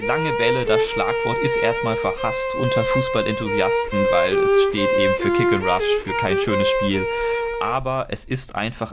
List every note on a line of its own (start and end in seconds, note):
0.00 0.65 A#4
0.65 0.87 A4
0.87 2.16 A#4
2.16 3.44 C5
3.44 3.87 A#4
3.90 4.29 C5
4.29 4.72 G4
4.76 5.19 C5
5.19 5.60 F4
5.60 5.79 A#4
5.79 6.01 G#4
6.07 6.28 A#4
6.28 6.47 G4
6.47 6.90 C5
6.91 7.78 A#4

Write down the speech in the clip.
lange Bälle, das Schlagwort ist erstmal verhasst unter Fußballenthusiasten, weil es steht eben für Kick and Rush, für kein schönes Spiel. Aber es ist einfach